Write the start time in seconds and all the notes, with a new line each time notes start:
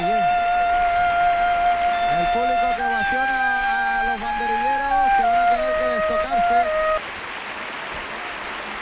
0.00 F5
2.77 G5
4.20 G#5
4.89 G5
5.22 F5
5.56 D#5
6.29 F5
6.63 D#5